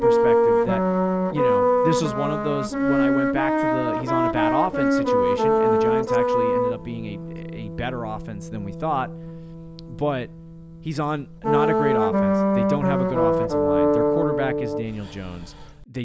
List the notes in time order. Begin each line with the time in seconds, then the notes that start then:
0.00 A#3
0.66 F#3
1.35 B3
2.01 G#3
2.70 C#4
3.34 D#4
4.06 E4
4.34 D#4
4.72 C#4
5.03 B3
5.36 A3
6.06 B3
6.72 E3
11.43 A3
12.11 G3
12.81 F#3
13.12 E3
13.48 D3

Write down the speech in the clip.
perspective that you know this was one of those when i went back to the he's on a bad offense situation and the giants actually ended up being a, a better offense than we thought but he's on not a great offense. They don't have a good offensive line. Their quarterback is Daniel Jones. They